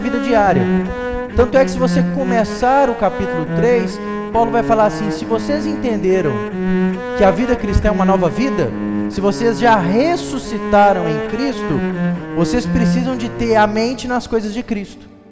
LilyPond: \new Staff \with { instrumentName = "cello" } { \time 4/4 \tempo 4 = 138 cis'4 fis4 b4 gis8 fis8 | f4 fis8 gis8 ais4 b4 | e8 fis8 gis4 cis4 dis4 | gis,2 gis4 fis4 |
b4 ais8 gis8 fis4 gis4 | gis,4 cis2. | gis4 a4 ais8 gis8 fis8 f8 | dis4 f4 ais,2 | }